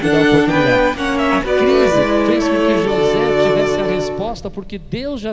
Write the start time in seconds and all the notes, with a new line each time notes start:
0.00 D4 A4 F#5
0.47 B3 B4 G5
0.94 A#3 C#4 C#5 F#5
1.18 E5
1.43 B3 F#4 B4 D5
1.67 A3
1.91 G#3 E4
2.36 A3 A4 C#5
2.84 D3 F#4 D5